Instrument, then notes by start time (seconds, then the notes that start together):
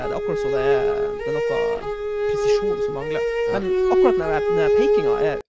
viola
0.00 G#4
1.19 A#4
1.81 G#4
3.00 A#4
3.62 F#4
4.22 G#4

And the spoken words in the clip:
Det er akkurat så det er Det er noe presisjon som mangler. Ja. Men akkurat den den pekinga er